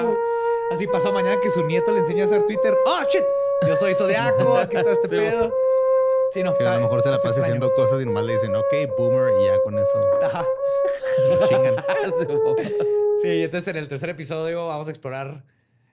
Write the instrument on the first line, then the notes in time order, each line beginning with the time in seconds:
horn
0.02 A#4
0.86 B4
1.70 A#4
2.10 G#4
2.53 C5
2.98 C#5
4.23 C5
4.68 A#4
5.09 G#4
5.28 A#4
5.48 C5
6.33 C#5
7.59 C5
8.05 A#4
8.26 C5
8.45 C#5
8.88 C5
9.70 C#5
10.36 C5
10.56 C#5
11.00 C5
11.81 C#5
12.07 B4
12.25 A4
12.65 G#4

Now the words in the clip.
su. Así pasó mañana que su nieto le enseñó a hacer Twitter. ¡Oh, shit! Yo soy zodiaco, aquí está este Sí, pedo. Sí, no. Sí, a lo mejor se la pasa haciendo cosas y nomás le dicen, ok, boomer, y ya con eso Ajá. se lo chingan. Sí, entonces en el tercer episodio vamos a explorar